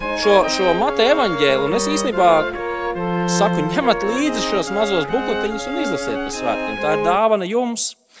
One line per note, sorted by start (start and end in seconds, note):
0.00 0.20 G#3
0.00 0.63 D#4
0.00 0.19 C5
0.00 0.42 G#5
0.19 0.40 A#3
0.19 0.41 C#5
0.40 0.82 C4
0.40 0.84 D#5
0.40 0.84 G5
0.63 1.26 G#4
0.84 1.05 C#4
0.84 2.10 C#5
0.84 1.71 F5
1.05 1.26 C4
1.26 1.46 A#3
1.26 2.11 A#4
1.46 1.67 G#3
1.69 2.10 G3
1.69 2.11 D#5
2.10 2.52 A3
2.10 4.21 F4
2.10 2.53 C5
2.10 2.53 F5
2.53 2.94 A#3
2.53 2.96 A#4
2.53 2.94 C#5
2.94 3.79 F3
2.94 3.79 A4
2.94 3.79 C5
3.79 4.01 A#3
3.79 4.21 A#4
3.79 4.24 C#5
4.02 4.65 C4
4.21 4.64 D#4
4.21 6.76 G#4
4.21 4.65 D#5
4.65 5.07 C#4
4.65 5.08 F5
5.07 5.49 G#3
5.07 5.49 C4
5.07 5.50 F#5
5.49 6.33 C#4
5.49 6.31 C#4
5.49 6.13 F5
6.14 6.32 F#5
6.31 6.75 C4
6.31 6.73 D#4
6.31 7.16 G#5
6.76 7.18 G#3
6.76 7.18 G#4
6.76 7.18 C5